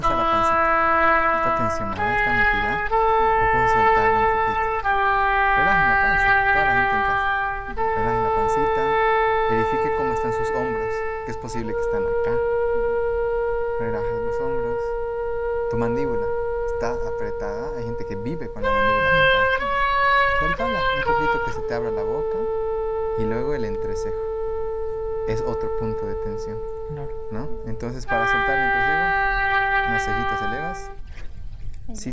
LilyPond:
\new Staff \with { instrumentName = "oboe" } { \time 4/4 \tempo 4 = 62 e'2 gis'4 a'4~ | a'4 g'2. | a'1 | ais'1~ |
ais'2.~ ais'16 c''8.~ | c''16 cis''4 c''8 ais'8 a'4.~ a'16~ | a'1~ | a'4 g'2. | }